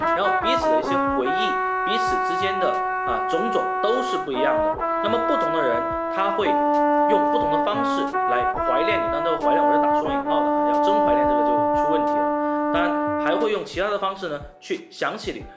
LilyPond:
\new Staff \with { instrumentName = "trombone" } { \time 4/4 \tempo 4 = 142 e'8 fis'8 e'8 dis'8 cis'4 fis'4~ | fis'1~ | fis'2~ fis'16 dis'4 e'8.~ | e'2.~ e'16 d'8.~ |
d'2~ d'16 cis'4 fis'8.~ | fis'16 e'2 d'4. cis'16~ | cis'16 d'2.~ d'8.~ | d'1 | }